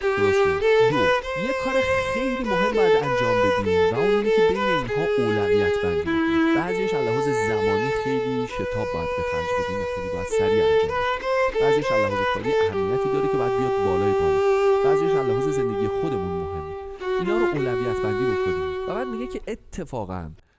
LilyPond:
\new Staff \with { instrumentName = "violin" } { \time 4/4 \tempo 4 = 99 g'4 a'8 b'8 c''2 | b'8 a'8 b'4 a'8 gis'8 a'8 b'8 | gis'2 e'4 a'4~ | a'2 b'2~ |
b'4 a'4 b'8 c''8 a'8 c''8 | b'8 a'8 g'2.~ | g'1 | fis'8 f'8 fis'2. | }